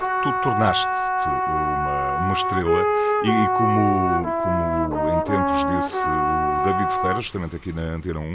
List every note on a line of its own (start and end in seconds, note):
0.00 2.64 F#4
2.64 3.26 G#4
3.26 4.23 F#4
4.23 4.89 E4
4.94 5.25 D#4
5.25 5.91 C#4
5.92 7.23 F#4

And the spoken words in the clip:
tu tornaste-te uma, uma estrela e, e, como, como em tempos disse o David Ferreira, justamente aqui na Antena 1,